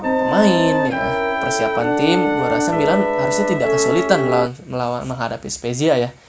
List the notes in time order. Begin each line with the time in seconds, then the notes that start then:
0.00 C4 D#4 C5 A5
0.90 C#4 E4 A#4 G5
1.37 A4
1.80 D4 F#5
2.71 G#3 B4 E5
3.60 A3 C#4 A4
4.05 G4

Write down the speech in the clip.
pemain ya, persiapan tim, gue rasa Milan harusnya tidak kesulitan melawan melawan menghadapi Spezia ya.